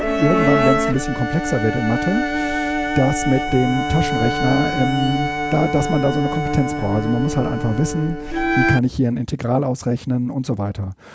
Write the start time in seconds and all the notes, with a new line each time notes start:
0.00 A3 C#4 A4 E5
0.92 D4 F#5
3.49 D3
8.31 E4 G5